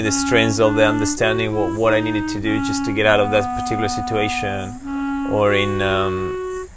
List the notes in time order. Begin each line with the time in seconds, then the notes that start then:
0.00 C#4
0.58 D4
1.17 F#4
1.48 E4
1.83 D#4
2.40 C#4
3.01 B3
4.81 C#4
5.44 F#4